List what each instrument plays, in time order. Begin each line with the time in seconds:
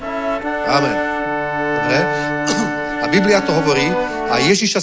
0.00 cello C#4, trombone E4, oboe A4, clarinet E5
0.41 trombone D4, cello D4, clarinet F#5
1.25 cello D3
2.89 cello D4
3.30 cello C#4
3.70 cello B3, oboe B4
4.09 cello A3, oboe F#4
4.30 trombone C#4